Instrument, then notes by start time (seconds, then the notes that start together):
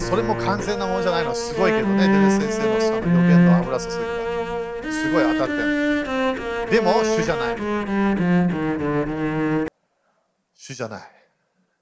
cello
0.00 A#2
0.64 A#3
1.53 A3
1.83 G3
2.41 A3
3.04 F3
3.63 A#3
4.83 D#4
5.46 D4
6.05 C4
6.37 A#3
6.67 A3
7.26 A#3
7.58 G#3
7.86 G3
8.18 F3
8.52 D#3
8.79 D3
9.06 D#3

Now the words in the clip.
それも完全なものじゃないの。すごいけどね、デネス先生のあの予言の油注ぎは。すごい当たってんの。でも主じゃないの。主じゃない。